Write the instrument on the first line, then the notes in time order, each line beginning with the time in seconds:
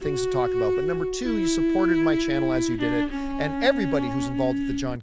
viola
0.01 F#4
1.24 E4
2.78 D4
3.10 C#4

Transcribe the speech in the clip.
things to talk about. But number two, you supported my channel as you did it. And everybody who's involved with the John